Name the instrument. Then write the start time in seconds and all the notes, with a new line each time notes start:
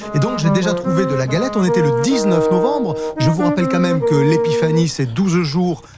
bassoon
0.00 G#3
0.42 G3
0.61 F3
0.82 C4
1.26 G#3
1.65 A#3
2.08 D#3
3.15 D#4
3.37 D4
3.57 C4
3.99 A#3